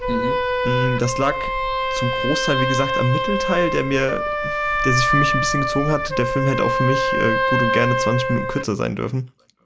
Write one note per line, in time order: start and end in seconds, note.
0.00 1.01 B4
1.01 4.06 C5
4.07 6.10 D5
6.10 8.64 C5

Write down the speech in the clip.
Mhm. Mm, das lag zum Großteil, wie gesagt, am Mittelteil, der mir, der sich für mich ein bisschen gezogen hat. Der Film hätte auch für mich äh, gut und gerne 20 Minuten kürzer sein dürfen,